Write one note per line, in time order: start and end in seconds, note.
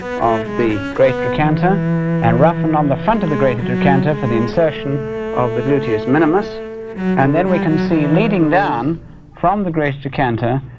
0.00 0.22 B3
0.22 0.45 A3
0.45 0.68 G#3
0.72 0.95 C#4
0.95 1.40 B3
1.40 3.11 E3
3.11 3.57 G#3
3.61 4.07 F#3
4.07 4.53 G#3
4.53 6.96 A3
6.96 7.19 F#3
7.23 7.46 D3
7.46 7.68 G3
7.68 7.89 F#3
7.89 8.36 E3
8.36 8.83 D3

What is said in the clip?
of the great trochanter, and roughened on the front of the greater trochanter for the insertion of the gluteus minimus. And then we can see leading down from the greater trochanter